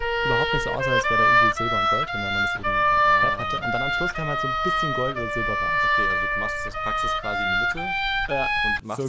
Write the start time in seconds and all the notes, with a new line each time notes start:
0.00 A#4
0.79 C5
1.03 D5
1.55 E5
2.06 F5
2.63 D5
3.37 D#5
3.61 F5
4.14 D#5
5.15 D5
6.73 D#5
7.22 F5
7.76 G5
8.29 G#5